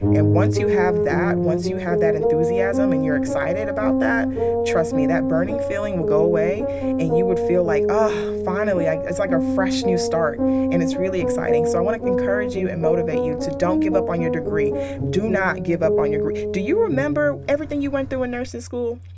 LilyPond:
\new Staff \with { instrumentName = "tuba" } { \time 4/4 \tempo 4 = 110 gis,4 gis4 f4 fis8 gis8 | ais4 c'4 cis'4 c'4 | ais4 c'4 cis'4 gis4 | cis'8 c'8 ais4 gis2 |
cis'4 c'4 ais4 c'4 | cis'8 b8 ais4 b4 fis8 ais8 | b8 cis'8 dis'8 ais8 b8 gis8 cis'8 cis8 | fis4 gis2 cis4 | }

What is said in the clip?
And once you have that, once you have that enthusiasm and you're excited about that, trust me, that burning feeling will go away and you would feel like, oh, finally, I, it's like a fresh new start. And it's really exciting. So I want to encourage you and motivate you to don't give up on your degree. Do not give up on your degree. Do you remember everything you went through in nursing school?